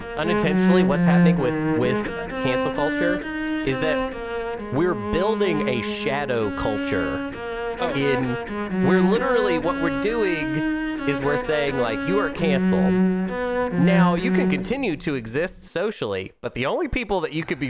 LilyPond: \new Staff \with { instrumentName = "cello" } { \time 4/4 \tempo 4 = 131 ais8 gis8 fis4 f4 dis4 | gis8 ais8 c'4 d'4 dis'4 | c'4 ais4 gis2~ | gis2 cis'2 |
ais4 b16 cis'16 b8 ais8 gis8 fis4 | b4 cis'4 dis'2 | cis'8 b8 ais8 b8 cis'4 fis4~ | fis4 b4 f4 fis4 | }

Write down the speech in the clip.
unintentionally, what's happening with with cancel culture is that we're building a shadow culture. Oh, in yeah. we're literally what we're doing is we're saying like you are canceled. Now you can continue to exist socially, but the only people that you could be